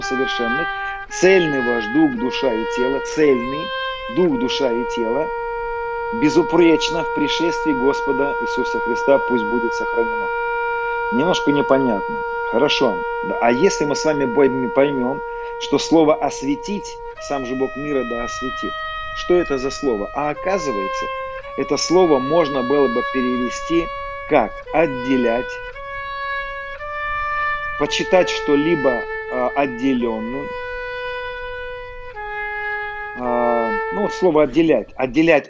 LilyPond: \new Staff \with { instrumentName = "oboe" } { \time 4/4 \tempo 4 = 56 g'4 gis'4 ais'4 c''4 | ais'1~ | ais'1~ | ais'1 |
dis''2. c''4 | cis''2. b'4 | cis''4 d''4 a'2 | b'2 gis'4 a'4 | }